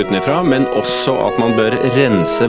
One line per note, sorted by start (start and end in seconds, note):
0.00 0.42 F#3
0.00 2.06 F#4
0.00 0.43 A#4
0.00 0.41 E5
0.42 1.24 B3
0.42 1.25 B4
0.42 1.24 D#5
1.24 1.65 A#3
1.24 1.65 C#5
1.65 1.86 B3
1.65 2.28 B4
1.65 2.07 D#5
1.86 2.07 A#3
2.06 2.47 G#3
2.06 2.47 E4
2.06 2.47 E5
2.28 2.47 A#4